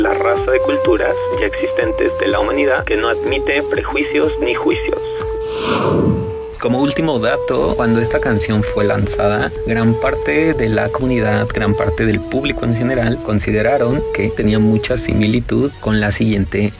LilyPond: \new Staff \with { instrumentName = "horn" } { \time 4/4 \tempo 4 = 125 g'4 c''4 b'4 c''4~ | c''2 gis'2 | a'1~ | a'4.~ a'16 cis''4 b'4 a'16~ |
a'4.~ a'16 b'4 gis'4 a'16~ | a'2. b'4 | a'4 e'2. | a'2 gis'4 e'4 | }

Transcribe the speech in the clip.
la raza de culturas ya existentes de la humanidad que no admite prejuicios ni juicios. Como último dato, cuando esta canción fue lanzada, gran parte de la comunidad, gran parte del público en general, consideraron que tenía mucha similitud con la siguiente